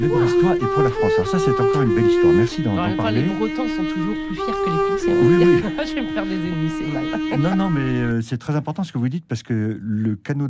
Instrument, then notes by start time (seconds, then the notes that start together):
viola
0.00 F4
0.60 G4
0.95 A4
1.24 G4
1.86 F4
2.50 D#4
4.37 G4
5.01 F4
5.61 D#4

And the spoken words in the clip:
Les Brestois et pour la France. Alors ça, c'est encore une belle histoire. Merci d'en parler. Les Bretons sont toujours plus fiers que les Français. Oui, oui. je vais me faire des ennemis, c'est mal. non, non, mais euh, c'est très important ce que vous dites parce que le canot